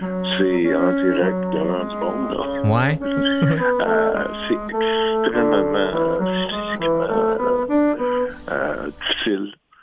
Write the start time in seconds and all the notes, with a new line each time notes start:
0.00 F#3
0.63 C#4
1.21 F#3
1.76 G#3
2.37 C#3
2.99 C#4
3.57 B3
3.83 A3
4.13 G#3
4.71 A3
5.31 D3
5.91 E3
6.18 F#3
6.49 G#3
6.78 E3
7.08 A3
7.36 B3
7.68 D4
7.97 B3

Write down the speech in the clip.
C'est en direct devant du monde. là. Ouais. Euh, c'est extrêmement euh, physiquement euh, euh, difficile.